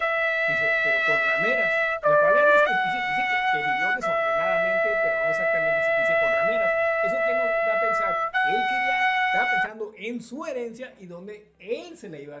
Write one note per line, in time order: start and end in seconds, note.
0.00 2.00 E5
2.02 2.66 D5
2.66 3.99 F#5
4.02 8.33 E5
8.33 9.66 F#5